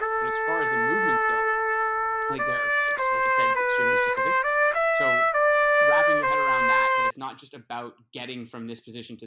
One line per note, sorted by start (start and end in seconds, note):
0.00 2.38 A4
2.38 2.97 D5
2.98 3.55 C5
3.55 4.14 B4
4.16 4.43 C5
4.43 4.73 D5
4.74 5.33 E5
5.33 6.22 D5
6.22 7.10 C5